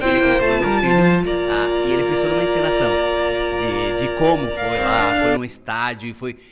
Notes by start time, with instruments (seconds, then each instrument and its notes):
0.00 cello C4, viola E4, violin C5 G5
0.20 cello A#3
0.40 cello A3, viola F4, violin A5
0.60 cello G3, violin A#4
0.81 cello F3, violin C5
1.24 cello A#3, violin D5 A#5
4.54 viola A#4, violin F5
4.76 cello C4
4.99 cello D4
5.20 viola A4